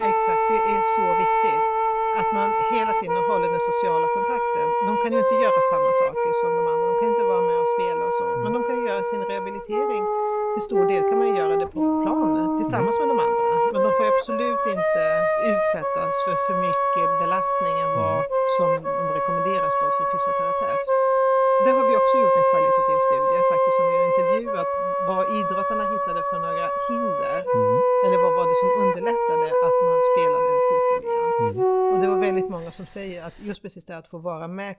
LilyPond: \new Staff \with { instrumentName = "saxophone" } { \time 4/4 \tempo 4 = 59 a'2. ais'4~ | ais'4 c''4 ais'2~ | ais'4. gis'4 g'4 dis'8~ | dis'8 ais'4 c''8 cis''8 dis''4 cis''8~ |
cis''2 c''8 cis''4.~ | cis''8 c''2.~ c''8 | cis''2. b'4~ | b'8 ais'8 b'4. ais'8 fis'4 | }